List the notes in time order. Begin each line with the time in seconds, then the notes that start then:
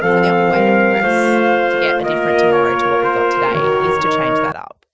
0.00 F3 C4 A4 F5
0.52 G3 A#4
1.01 A3 F4 C5
2.02 A#3 A#4 D#5
2.52 C#5
3.02 C5
3.52 D#3 F#4 C#5
3.99 D#4